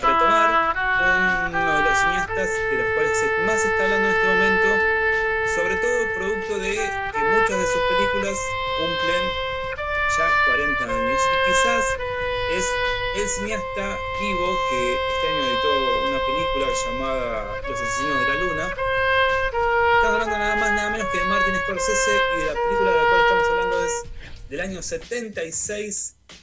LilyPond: \new Staff \with { instrumentName = "oboe" } { \time 4/4 \tempo 4 = 80 e'4 fis'4 g'4 a'4~ | a'1~ | a'4 g'8 a'8 b'4 c''4~ | c''4 d''4. c''4. |
b'2 c''2~ | c''2.~ c''8 cis''8~ | cis''4 c''4 ais'4 gis'4 | cis''4 c''4 ais'2 | }